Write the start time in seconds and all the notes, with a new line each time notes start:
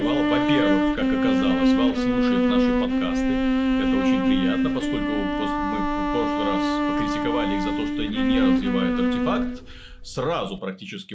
0.00 D4
0.98 C4
1.94 B3
2.88 C4
4.80 D4
8.14 C4
8.62 B3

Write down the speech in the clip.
Valve, во-первых, как оказалось, Valve слушает наши подкасты. Это очень приятно, поскольку мы в прошлый раз покритиковали их за то, что они не развивают артефакт. Сразу, практически